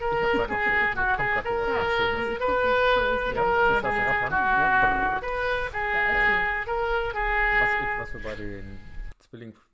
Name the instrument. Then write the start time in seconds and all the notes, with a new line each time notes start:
oboe
0.00 A#4
0.48 G#4
0.96 F#4
1.17 G#4
1.44 A#4
2.40 B4
3.35 A#4
3.82 G#4
4.30 F#4
5.22 B4
5.73 G#4
6.66 A#4
7.14 G#4